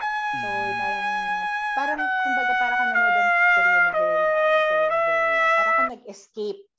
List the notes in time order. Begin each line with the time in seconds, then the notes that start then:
0.00 G#5
1.97 F#5
2.94 F5
3.93 D#5
4.90 E5